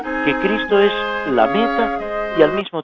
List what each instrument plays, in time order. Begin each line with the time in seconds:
0.00 bassoon C4, clarinet D#4, oboe G#4, flute G#5
0.68 bassoon G#3, clarinet G#4, oboe C5
1.32 bassoon C#4, oboe C#5, flute F5
1.99 bassoon G#3, oboe C5, flute D#5
2.31 clarinet F#4